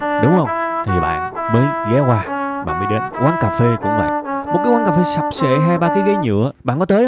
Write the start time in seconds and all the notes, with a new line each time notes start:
0.00 D4
0.45 E4
0.87 F#4
1.35 E4
2.26 C#4
2.67 F#4
3.13 E4
3.81 D4
4.24 C#4
4.45 D4
5.37 C4
5.82 D4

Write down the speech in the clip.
Đúng không? Thì bạn mới ghé qua, bạn mới đến. Quán cà phê cũng vậy. Một cái quán cà phê sập sệ hai ba cái ghế nhựa, bạn có tới